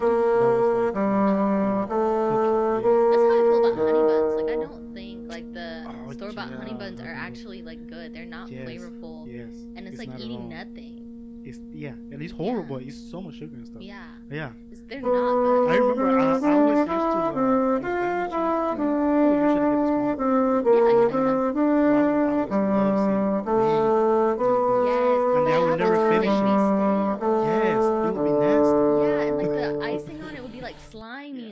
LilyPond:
\new Staff \with { instrumentName = "bassoon" } { \time 4/4 \tempo 4 = 64 ais4 g4 a4 ais4 | dis4 ais2.~ | ais1~ | ais1 |
b4 c'8 d'8 e'8 c'8 f'8 e'8 | d'4. c'8 ais8 c'8 d'4 | g4 a4 b4. a8 | g4 a4 d2 | }